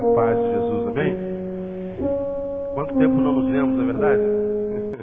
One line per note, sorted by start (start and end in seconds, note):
0.00 0.98 A#3
0.99 1.97 F#3
2.00 2.94 C#4
2.94 3.92 C4
3.95 4.94 G#3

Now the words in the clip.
a paz de Jesus, amém? Quanto tempo não nos vemos, não é verdade?